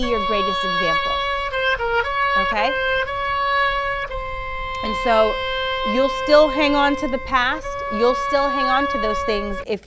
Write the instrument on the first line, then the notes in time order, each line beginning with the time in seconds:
oboe
0.02 C#5
1.51 C5
1.78 A#4
2.03 C#5
2.57 C5
3.06 C#5
4.09 C5
7.62 C#5